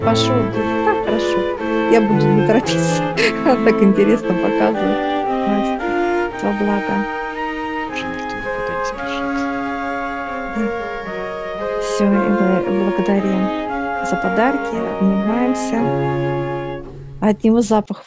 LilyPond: <<
  \new Staff \with { instrumentName = "clarinet" } { \time 4/4 \tempo 4 = 114 a'4 c''4 d''4 c''4 | b'8 c''16 d''16 c''4 a'4. b'8 | c''4 d''4 dis''4 f''4 | g''2 ais''4 gis''4~ |
gis''4 f''2.~ | f''4 dis''2 f''4 | cis''4 dis''4 f''2 | dis''2 cis''2 | }
  \new Staff \with { instrumentName = "flute" } { \time 4/4 e'4 a'4 b'4 a'4~ | a'4 gis'4 e'2 | a'4 g'2 ais'4~ | ais'2. gis'4 |
c''4 cis''2.~ | cis''2 c''2 | ais'4 gis'2 ais'4~ | ais'4 gis'2. | }
  \new Staff \with { instrumentName = "viola" } { \time 4/4 c'4 e'4 f'4 e'4 | f'4 e'8 d'8 c'4. d'8 | e'4 d'4 c'4 f'4 | dis'1 |
gis'1 | ais'2 gis'4 f'4~ | f'4 dis'4 cis'2~ | cis'4 c'4 f'2 | }
  \new Staff \with { instrumentName = "double bass" } { \time 4/4 a,4 a4 gis4 a4 | d4 e4 a2~ | a4 b4 c'4 d'4 | dis'2. c'4 |
gis4 cis'2~ cis'8 c'8 | ais8 gis8 fis4 gis4 a4 | ais4 c'4 cis'8 c'8 ais8 gis8 | fis4 gis4 cis2 | }
>>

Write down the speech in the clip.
пошел, да, хорошо я буду не торопиться. так интересно показывает мастер. Во благо. Уже никто никуда не спешит. Да. Все, и мы благодарим за подарки, обнимаемся. А от него запах